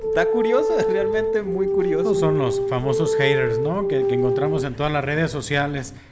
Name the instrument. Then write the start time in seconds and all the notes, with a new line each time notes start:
horn
0.00 A4
1.43 G4
2.82 A4
3.75 G4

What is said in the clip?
Está curioso, realmente muy curioso. Estos son los famosos haters, ¿no? Que, encontramos en todas las redes sociales.